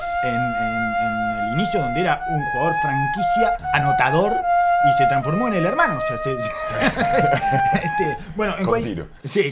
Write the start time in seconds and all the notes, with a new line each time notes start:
0.00 F5
2.18 F#5
2.37 G#5
3.17 F5
3.61 F#5
4.00 G#5
4.22 F#5
4.41 F5
5.21 D#5
6.98 F5
7.39 G5
7.80 G#5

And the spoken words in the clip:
en, el inicio, donde era un jugador franquicia, anotador. Y se transformó en el hermano. O sea, este, bueno, con tiro. Sí,